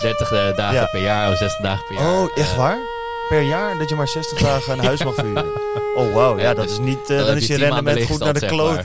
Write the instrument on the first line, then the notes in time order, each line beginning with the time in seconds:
violin
0.00 D5
0.54 D#5
1.68 A#4
5.03 G#4